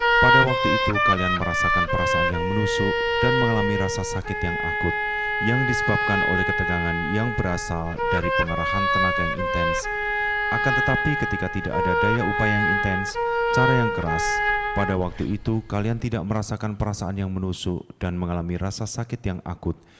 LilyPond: \new Staff \with { instrumentName = "oboe" } { \time 4/4 \tempo 4 = 128 ais'4 c''4 d''8 dis''8 d''4 | c''4 ais'2.~ | ais'4 gis'2.~ | gis'1~ |
gis'4 ais'8 c''8 cis''2 | c''4 gis'2.~ | gis'4 ais'4 gis'2 | ais'2 gis'2 | }